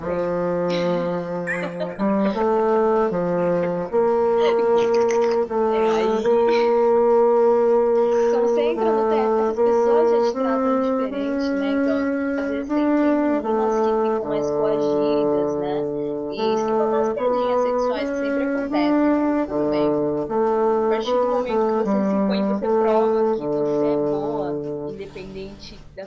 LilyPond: \new Staff \with { instrumentName = "bassoon" } { \time 4/4 \tempo 4 = 77 f2~ f8 g8 a4 | f4 ais2 a4 | ais2.~ ais16 a8.~ | a16 ais4 c'4 cis'4.~ cis'16~ |
cis'16 d'4 a4 d4.~ d16~ | d4 a4 b4 cis'4 | d'4 d4 a4 b8 a8 | g4 a4 d2 | }